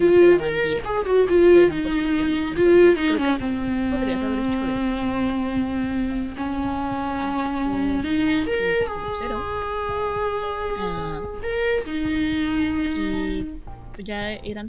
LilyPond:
\new Staff \with { instrumentName = "viola" } { \time 4/4 \tempo 4 = 142 f'4 ais'4 gis'8 fis'8 f'4 | dis'2 f'4 dis'8 cis'8 | c'1~ | c'2. cis'4~ |
cis'2. dis'4 | ais'4 gis'2.~ | gis'2. ais'4 | dis'1 | }